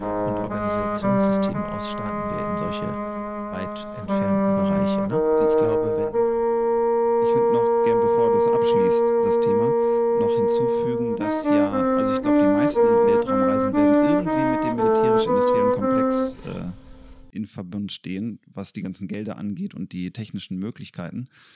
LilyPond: \new Staff \with { instrumentName = "bassoon" } { \time 4/4 \tempo 4 = 118 gis,4 gis4 g4 gis4~ | gis1 | g2 dis2 | ais1~ |
ais1~ | ais2 dis'8 d'8 c'4 | d'4 ais4 c'4 d'4 | dis'4 a4 b4 c'4 | }